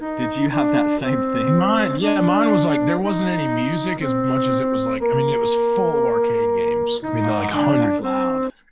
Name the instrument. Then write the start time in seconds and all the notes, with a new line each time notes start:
bassoon
0.00 D#4
0.50 D4
1.03 C4
2.00 D4
3.03 D#4
4.00 C4
4.99 A#3
7.02 D#4
7.53 D4
8.02 C4